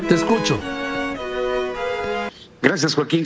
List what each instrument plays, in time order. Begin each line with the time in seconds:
0.00 cello G#3, viola E4, violin B4 E5
0.28 viola D#4, violin G#5
0.57 cello A#3, viola C#4, violin C#5 F#5
1.14 cello B3, violin B4 D#5
1.20 viola F#4
1.74 cello A#3, viola G#4, violin F5
2.03 cello G#3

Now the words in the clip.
Te escucho. Gracias, Joaquín.